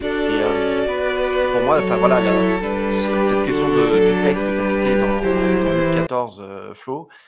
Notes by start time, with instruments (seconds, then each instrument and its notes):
0.00 cello D4, viola F#4, violin A4 D5
0.43 cello C#4
0.86 cello B3, violin B4
1.73 cello F#3, violin A4 C#5
2.17 viola E4
2.61 cello G3, viola D4, violin B4
3.04 violin G4
3.46 cello D3, violin F#4 A4
3.90 cello F#3, violin A4
4.33 cello G3, violin G4 B4
5.22 cello F#3, viola E4, violin C5
5.66 cello E3